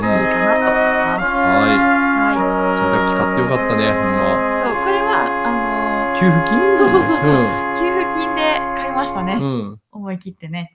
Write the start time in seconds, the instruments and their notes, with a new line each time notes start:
0.00 bassoon C4, trombone D#4, oboe G#4, trumpet D#5
0.60 oboe F#4
1.18 trombone C#4, bassoon C#4, oboe F4, trumpet F5
2.34 bassoon F#3, oboe A#4, trumpet D#5
3.51 bassoon G#3, trombone C4, oboe G#4
4.70 bassoon C#3, trombone F4, trumpet C#5